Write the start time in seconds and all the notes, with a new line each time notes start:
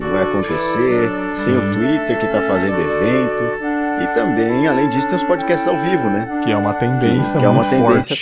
0.00 D3 F#4 A4 D5
0.45 E3 E4
0.87 F#3 D4
1.37 G3
1.79 A3 E5
2.26 C#4
2.66 D3 F#4 D5
3.58 D4 F#5
4.45 C#4 E4 A5
4.92 D4
5.37 E4 G5
6.25 D4 F#5
7.14 G3 B4 G5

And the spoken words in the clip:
Vai acontecer. Tem Sim. o Twitter que tá fazendo evento. E também, além disso, tem os podcasts ao vivo, né? Que é uma Que, tendência que é uma tendência forte.